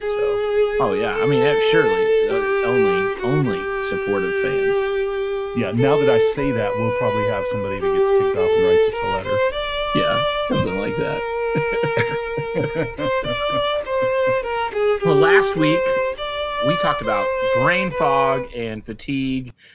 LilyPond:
\new Staff \with { instrumentName = "violin" } { \time 4/4 \tempo 4 = 104 gis'2 a'2 | g'4. fis'8 g'2~ | g'2 a'4 b'4~ | b'4. g'4 a'4 ais'8 |
c''8 d''4.~ d''16 c''16 ais'4.~ | ais'2~ ais'8 c''8 d''4 | c''4 ais'8 gis'8 g'4 c''4 | d''4. c''4. b'4 | }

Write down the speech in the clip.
So. Oh yeah, I mean, surely uh, only only supportive fans. Yeah. Now that I say that, we'll probably have somebody that gets ticked off and writes us a letter. Yeah, something like that. well, last week we talked about brain fog and fatigue